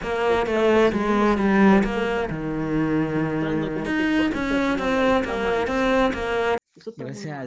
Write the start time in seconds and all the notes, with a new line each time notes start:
0.02 A#3
0.46 A3
0.92 G#3
1.37 G3
1.83 A#3
2.30 D#3
3.85 D#4
4.34 C#4
4.78 C4
5.24 A#3
5.67 C4
6.13 A#3